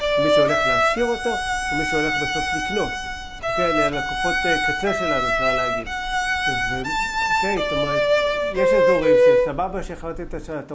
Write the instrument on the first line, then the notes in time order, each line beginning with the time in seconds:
violin
0.00 D5
0.48 E5
0.96 F#5
3.42 E5
3.92 F#5
4.85 E5
5.86 F#5
6.83 A5
7.56 D5
8.55 C5
9.01 B4